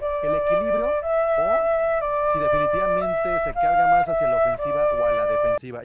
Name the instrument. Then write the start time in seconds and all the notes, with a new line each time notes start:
flute
0.00 D5
1.02 E5
2.01 D5
3.00 E5
3.55 F5
4.06 E5
4.57 D5